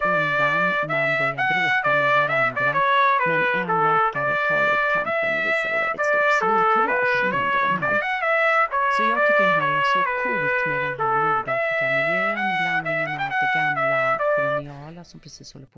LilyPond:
\new Staff \with { instrumentName = "trumpet" } { \time 4/4 \tempo 4 = 131 d''2 e''4 fis''4 | d''4 e''8 d''8 cis''4 b'4 | a'4 d''2 e''4~ | e''4 d''4 a'4 b'4 |
cis''4 d''8 fis''8 e''4 cis''4 | d''4 cis''4 b'2 | a'4 e''2 fis''4 | e''8 fis''16 g''16 fis''4 e''4 d''4 | }